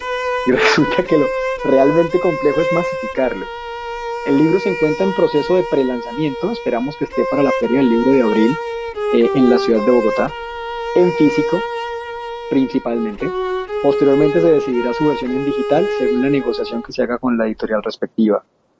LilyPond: \new Staff \with { instrumentName = "violin" } { \time 4/4 \tempo 4 = 114 b'4 a'8 b'8 c''4 b'4 | c''2 ais'2~ | ais'1~ | ais'4. c''4 ais'4.~ |
ais'4 gis'8 g'4 c''4 ais'8~ | ais'1~ | ais'8 gis'8 fis'4 gis'2 | ais'4 gis'2. | }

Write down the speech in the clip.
Y resulta que lo realmente complejo es masificarlo. El libro se encuentra en proceso de prelanzamiento, esperamos que esté para la Feria del Libro de Abril eh, en la ciudad de Bogotá, en físico principalmente. Posteriormente se decidirá su versión en digital según la negociación que se haga con la editorial respectiva.